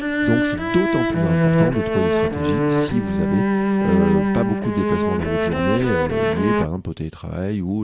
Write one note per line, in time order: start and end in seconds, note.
0.00 0.58 D4
0.58 1.14 E4
1.14 1.72 E3
1.72 2.31 A3
2.31 2.89 D3
2.90 4.62 G3
4.62 5.20 G#3
5.24 5.52 A3
5.52 5.81 C4
5.83 6.10 B3
6.10 6.36 A3
6.36 6.65 G#3